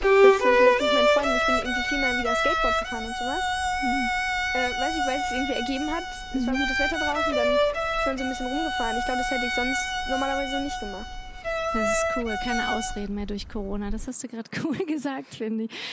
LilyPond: \new Staff \with { instrumentName = "violin" } { \time 4/4 \tempo 4 = 147 g'4 b'4 d''4 e''4 | fis''4. e''4. fis''4~ | fis''1~ | fis''1 |
g''4 fis''8 e''8 d''4 e''4 | fis''1~ | fis''1 | e''2 fis''2 | }